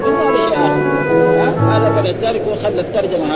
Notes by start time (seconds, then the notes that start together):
0.00 A3 C#4 A4 C#5
0.26 E4
0.52 D3 D4 F#4 B4
0.80 C#4
1.03 E3 B3 G#4
1.55 A2 C#4 E4 A4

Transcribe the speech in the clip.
منه هذا شيء آخر. ها؟ هذا فلذلك هو خلى الترجمة